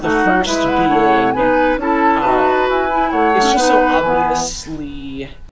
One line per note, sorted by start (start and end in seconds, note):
0.00 0.24 A3
0.00 0.44 D#4
0.00 0.45 F#4
0.00 0.44 F#5
0.24 0.46 F#3
0.45 0.89 G#3
0.45 1.34 E4
0.45 0.89 B4
0.45 0.67 E5
0.67 1.31 F#5
0.89 1.33 A3
0.89 1.33 C#5
1.31 1.76 B3
1.31 1.79 D#4
1.31 1.80 B4
1.31 1.76 G#5
1.76 2.21 C#4
1.76 2.23 E4
1.76 2.21 A4
1.76 2.69 A5
2.21 2.69 D#4
2.21 2.90 F#4
2.21 3.10 B4
2.69 3.12 E4
2.69 3.11 G#5
2.90 3.34 E4
3.11 3.54 A3
3.11 3.55 C#5
3.11 4.00 F#5
3.37 3.54 C#4
3.37 3.43 D#4
3.54 3.99 B3
3.54 4.01 D#4
3.54 4.45 B4
4.01 4.48 E3
4.01 4.49 B3
4.01 4.45 G#5